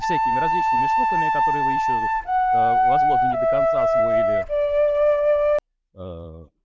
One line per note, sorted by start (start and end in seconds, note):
0.00 2.22 A5
2.25 3.32 F#5
3.32 4.43 E5
4.48 5.59 D5